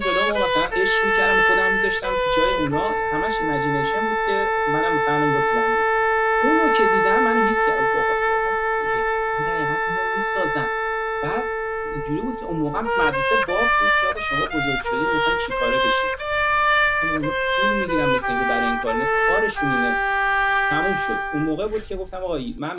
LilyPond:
\new Staff \with { instrumentName = "oboe" } { \time 4/4 \tempo 4 = 89 cis''8 b'8 a'2 b'4 | a'1~ | a'1~ | a'1~ |
a'2. ais'8 c''8 | d''4 dis''8 f''8 ais'4 c''4 | d''4. c''4 b'8 g'4 | a'4 g'2. | }